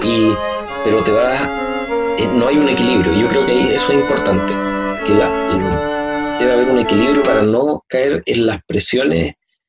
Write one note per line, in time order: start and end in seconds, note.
0.00 0.67 G#3
0.00 1.24 G#4
0.00 0.64 C5
0.00 0.63 D#5
0.67 1.25 C#3
0.67 1.28 C#5
0.67 2.52 F5
1.25 1.56 C#4
1.25 3.73 C#4
1.25 1.86 G#4
1.56 1.87 C4
1.86 2.17 A#3
1.86 3.72 A#4
2.17 2.48 G#3
2.51 3.74 F#3
2.51 4.36 F#5
3.73 4.05 B3
3.73 4.97 D4
3.73 4.97 B4
4.05 4.35 A3
4.35 4.97 G3
4.35 5.60 E5
4.98 5.58 A3
4.98 5.60 C#4
4.98 7.14 A4
5.58 6.82 D3
5.58 6.85 D4
5.58 6.84 F#5
6.82 7.44 A3
6.82 7.45 C#4
6.82 7.45 E5
7.15 7.45 G4